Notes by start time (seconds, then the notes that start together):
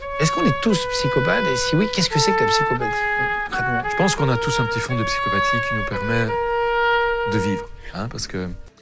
0.00 C#5
0.69 B4
2.10 A4
2.79 G#4
3.51 F#4
3.83 G#4
4.17 A#4
4.88 C#5
5.91 B4
6.27 A#4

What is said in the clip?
Est-ce qu'on est tous psychopathes? Et si oui, qu'est-ce que c'est que la psychopathie, concrètement? Je pense qu'on a tous un petit fond de psychopathie qui nous permet de vivre. hein, parce que